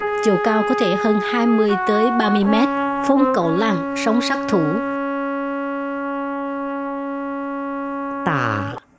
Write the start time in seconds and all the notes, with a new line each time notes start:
0.00 G#4
1.68 F#4
2.45 C#4
3.15 C4
3.39 C#4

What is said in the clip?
chiều cao có thể hơn 20 tới 30 mét. Phong cầu lặng, sóng sát thủ. Tả,